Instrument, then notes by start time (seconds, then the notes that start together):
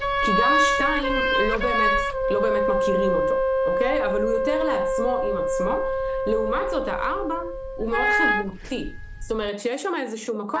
oboe
0.00 C#5
1.02 C5
1.59 C#5
2.13 C5
7.91 G#4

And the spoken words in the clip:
כי גם השתיים לא באמת, לא באמת מכירים אותו, אוקיי? אבל הוא יותר לעצמו עם עצמו, לעומת זאת הארבע הוא מאוד חברותי, זאת אומרת שיש שם איזשהו מקום.